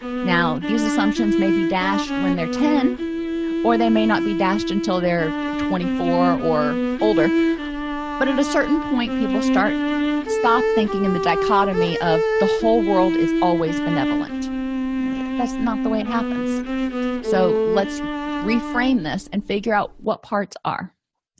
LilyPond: \new Staff \with { instrumentName = "viola" } { \time 4/4 \tempo 4 = 101 b4 d'4 e'4 d'8 cis'8 | b4 e'2.~ | e'8. d'4 c'4 b4 e'16~ | e'8. d'2~ d'8 c'8.~ |
c'16 d'4 a'4 g'4. a'16 | ais'16 a'4 e'4.~ e'16 d'4 | c'2. b4 | c'8 b8 a4 d'2 | }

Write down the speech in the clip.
Now, these assumptions may be dashed when they're 10 or they may not be dashed until they're 24 or older. But at a certain point people start stop thinking in the dichotomy of the whole world is always benevolent. That's not the way it happens. So let's reframe this and figure out what parts are.